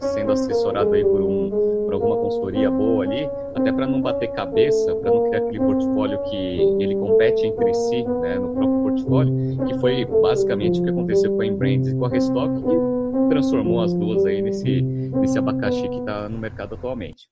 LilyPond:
\new Staff \with { instrumentName = "tuba" } { \time 4/4 \tempo 4 = 119 cis'8 c'8 ais8 gis8 g4 gis4 | ais4 c'4 cis'4 c'4 | cis'4 a4 ais4 c'4 | cis'4 g4 a4 ais4 |
b4 c'4 c4 c'8 b8 | a8 g8 f4 g4 c4 | c'4 b4 c'4 f4 | g4 c4 c'4 b4 | }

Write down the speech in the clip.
sendo assessorado aí por um por alguma consultoria boa ali, até para não bater cabeça, para não criar aquele portfólio que ele compete entre si, né, no próprio portfólio, que foi basicamente o que aconteceu com a Embrands e com a Restock, que transformou as duas aí nesse, nesse abacaxi que está no mercado atualmente.